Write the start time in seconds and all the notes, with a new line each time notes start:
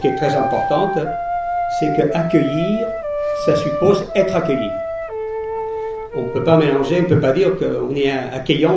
0.00 G5
1.04 F5
2.06 E5
3.02 D5
4.07 E5
5.08 A4
6.10 A#4